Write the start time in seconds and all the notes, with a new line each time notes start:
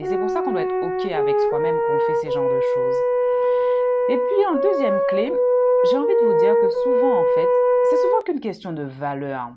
0.01 F#4
1.13 G#4
1.50 A#4
2.26 B4
4.50 C#5
5.25 B4
6.00 A#4
6.73 B4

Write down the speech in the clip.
Et c'est pour ça qu'on doit être OK avec soi-même qu'on fait ces genres de choses. Et puis en deuxième clé, j'ai envie de vous dire que souvent en fait, c'est souvent qu'une question de valeur,